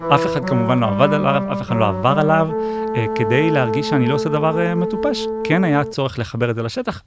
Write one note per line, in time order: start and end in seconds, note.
0.00 0.41 E3
0.41 0.81 F#3
0.81 1.63 G3
1.67 2.06 F#3
2.06 2.46 G3
2.46 5.93 A3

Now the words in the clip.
אף אחד כמובן לא עבד עליו, אף אחד לא עבר עליו, uh, כדי להרגיש שאני לא עושה דבר uh, מטופש. כן היה צורך לחבר את זה לשטח.